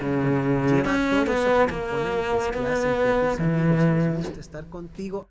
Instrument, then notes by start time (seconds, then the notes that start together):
cello
0.00 C#3
0.84 C#4
1.26 B3
1.69 A#3
2.53 B3
3.38 E3